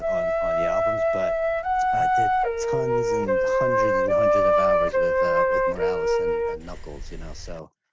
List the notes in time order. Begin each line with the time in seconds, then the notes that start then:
0.00 E5
1.62 F#5
2.44 A#4
3.26 C5
4.08 D5
4.92 C5
5.77 A#4